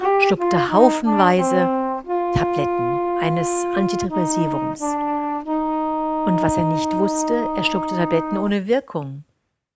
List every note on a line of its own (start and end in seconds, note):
0.00 0.34 G4
0.36 0.67 F4
0.67 1.01 D#4
1.02 1.34 D4
1.34 2.02 C4
2.03 4.07 F4
4.07 4.75 D#4
4.76 5.43 D4
5.43 8.50 D#4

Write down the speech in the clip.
schluckte haufenweise Tabletten eines Antidepressivums. Und was er nicht wusste, er schluckte Tabletten ohne Wirkung.